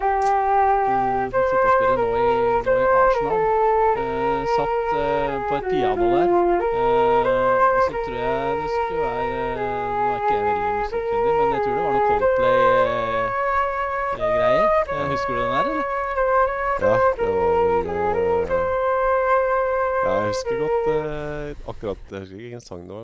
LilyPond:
\new Staff \with { instrumentName = "flute" } { \time 4/4 \tempo 4 = 91 g'2 c''4 ais'4 | c''8. ais'16 a'4 ais'2 | gis'8 fis'8 f'4 ais'4 c''4 | ais'2~ ais'8 gis'4.~ |
gis'8 ais'4 gis'4 c''4 cis''8~ | cis''4. dis''4 cis''4.~ | cis''8 c''8 cis''8 c''8 ais'4 gis'8 ais'8 | c''2. ais'4 | }